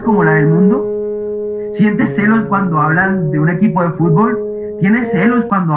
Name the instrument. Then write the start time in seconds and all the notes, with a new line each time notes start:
tuba
0.02 G#3
1.99 C#3
3.03 F#3
4.00 G#3
5.00 A#3